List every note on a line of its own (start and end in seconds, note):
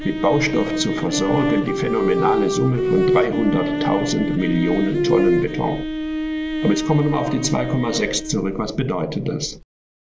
0.00 1.09 D#4
1.10 1.65 D4
1.65 2.74 G4
2.75 3.30 F#4
3.30 4.38 D4
4.38 4.93 D#4
4.93 5.46 F4
5.46 8.60 D#4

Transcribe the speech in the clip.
mit Baustoff zu versorgen, die phänomenale Summe von 300.000 Millionen Tonnen Beton. Aber jetzt kommen wir nochmal auf die 2,6 zurück. Was bedeutet das?